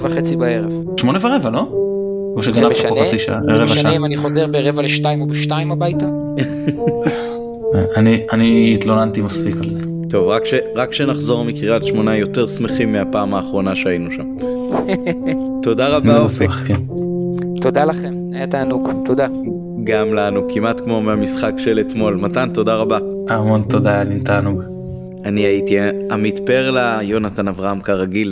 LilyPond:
\new Staff \with { instrumentName = "tuba" } { \time 4/4 \tempo 4 = 71 e4 fis4 g4 a4 | d2. d'4 | ais4 a4 g4 e4 | a4 d4 g4 c'4~ |
c'4 b4 c'4 c4 | f2 c'4 f8 a8 | b4 c'4 f4 g4 | c4 fis4 g2 | }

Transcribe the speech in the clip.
וחצי בערב. שמונה ורבע לא? או שגנבת פה חצי שעה, רבע שעה. זה משנה אם אני חוזר ברבע לשתיים או בשתיים הביתה? אני, אני התלוננתי מספיק על זה. טוב רק ש... רק שנחזור מקריית שמונה יותר שמחים מהפעם האחרונה שהיינו שם. תודה רבה זה אופק. בטוח, כן. תודה לכם, היה תענוג, תודה. גם לנו כמעט כמו מהמשחק של אתמול מתן תודה רבה. המון תודה היה לי תענוג. אני הייתי עמית פרלה, יונתן אברהם כרגיל